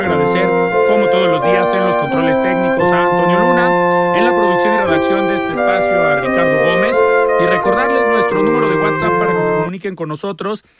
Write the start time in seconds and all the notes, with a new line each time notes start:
0.00 F3 C4 F5
0.06 A4
0.38 A#4
0.70 A3 F4 C5
1.39 A#3 D5 G5
2.08 C4 E4 C5
2.79 F3 F4 A5
4.15 F4
4.85 E4 G4 G5
5.52 B3 D5 F5
6.22 C4 C5 D#5
6.56 A#3
6.91 A3 F4 F5
7.28 D#5
7.61 A#3 A#4 D5
8.30 D#3 G4 C5
9.00 F3 F4 A4
9.34 D#4